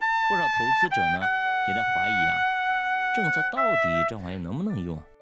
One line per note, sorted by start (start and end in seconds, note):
0.00 0.88 A5
0.90 1.20 G5
1.21 3.56 F#5
3.56 4.14 E5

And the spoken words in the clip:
不少投资者呢也在怀疑啊，政策到底这玩意能不能用，